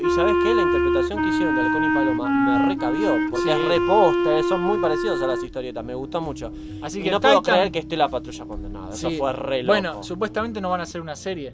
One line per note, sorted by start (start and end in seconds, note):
0.00 1.09 F4
1.13 2.20 D#4
2.20 2.74 C#4
2.75 3.29 D#4
3.31 5.46 F4
5.46 10.91 D#4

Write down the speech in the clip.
Y sabes qué? La interpretación que hicieron de Halcón y Paloma me recabió. Porque Sí. es reposta, eh, son muy parecidos a las historietas. Me gustó mucho. Así y que no puedo creer que esté la patrulla condenada. Eso fue re loco. Bueno, supuestamente no van a hacer una serie.